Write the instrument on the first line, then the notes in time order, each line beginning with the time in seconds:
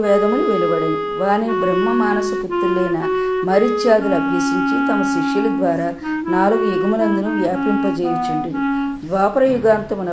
clarinet
0.00 G#4
1.44 F#4
2.47 F4
2.97 F#4
3.48 G#4
3.96 C#4
6.00 D#4
6.22 E4
6.47 F#4
6.96 E4
7.21 D#4
7.49 C#4
8.00 B3
8.48 C#4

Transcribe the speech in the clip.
వేదములు వెలువడెను. వాని బ్రహ్మ మానస పుత్రులైన మరిత్యాదులు అభ్యసించి తమ శిష్యుల ద్వారా నాలుగు యుగములందును వ్యాపింపజేయుచుండిరి. ద్వాపర యుగాంతమున